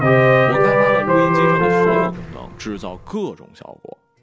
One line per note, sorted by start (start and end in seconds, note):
0.00 0.53 C3
0.00 1.59 G4
0.00 0.50 C5
0.00 0.53 D#5
0.50 1.06 G3
0.50 1.03 B4
0.50 1.06 D5
1.06 1.58 E3
1.06 1.32 C5
1.06 2.13 C5
1.32 1.57 B4
1.57 2.11 F3
1.57 1.85 F4
1.57 2.09 A4
1.85 2.11 E4